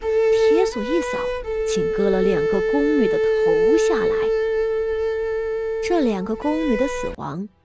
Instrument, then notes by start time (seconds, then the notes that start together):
viola
0.02 A4
0.71 B4
1.43 A4
6.41 B4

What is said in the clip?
铁锁一扫，竟割了两个宫女的头下来。这两个宫女的死亡，